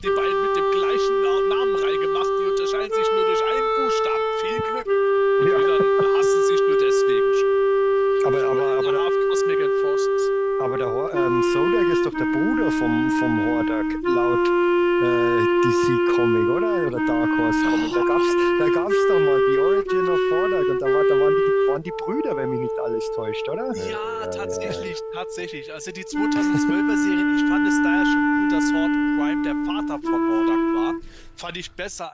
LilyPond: \new Staff \with { instrumentName = "clarinet" } { \time 4/4 \tempo 4 = 62 g'2. a'4~ | a'4 g'2.~ | g'2.~ g'8 f'8~ | f'8 dis'2 f'4.~ |
f'4. dis'4 f'4 g'8~ | g'8 fis'4 g'4 a'4.~ | a'2. d'4~ | d'2. e'4 | }